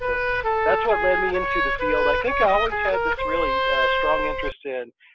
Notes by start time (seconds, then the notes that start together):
0.00 B4
0.44 A4
0.88 G#4
1.33 C#5
1.79 B4
2.26 C#5
2.46 D#5
2.69 G#4
2.92 A#4
3.17 C5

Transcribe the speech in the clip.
So that's what led me into the field. I think I always had this really uh, strong interest in